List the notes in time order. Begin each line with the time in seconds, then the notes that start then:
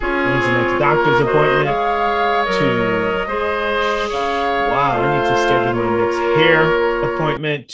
0.00 C#4 F4 G#4 C#5
0.40 C4
0.82 A#3 A#4
1.22 F#4 C5 D#5
1.64 G#3 G#4 C#5 F5
2.44 F#3 A#4 D#5
3.27 G#3 G#4 C5
4.09 C#3 C#5 F5
4.90 A3 F4 C5
5.73 A#3 A#4 C#5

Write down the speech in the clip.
when's the next doctor's appointment to wow, I need to schedule my next hair appointment